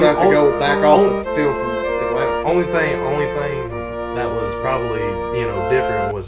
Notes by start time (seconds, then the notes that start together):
0.00 A#3 F4 A#4 D5
0.33 G#3
0.62 G3 G4 D#5
1.23 A3 F4 C5
1.83 A#3 D5
2.14 A#4
2.45 F3 A4 C5
3.68 A#2 A#4 D5
4.92 A#3
5.48 A3 C5 F5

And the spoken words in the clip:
going to have to go back off only- the film from Atlanta. Only thing, only thing that was probably you know different was